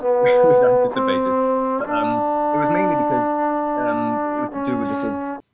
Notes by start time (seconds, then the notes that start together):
0.00 B3
0.94 C4
1.84 D4
4.51 C#4